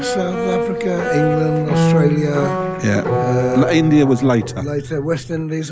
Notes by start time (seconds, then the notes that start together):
0.00 B3
0.31 A#3
1.02 B3
1.68 E3
2.38 F#3
3.07 B2